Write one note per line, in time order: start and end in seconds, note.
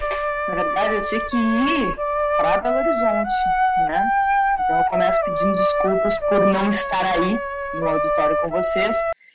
0.00 1.30 D5
1.30 1.95 C#5
1.96 2.61 D5
2.62 3.23 E5
3.23 3.89 F#5
3.92 4.56 G5
4.56 4.89 F#5
4.91 5.21 E5
5.21 5.87 D5
5.87 6.20 E5
6.20 6.52 D5
6.52 7.81 C#5
7.81 8.46 D5
8.50 9.13 E5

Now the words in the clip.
Na verdade, eu tinha que ir para Belo Horizonte, né? Então, eu começo pedindo desculpas por não estar aí no auditório com vocês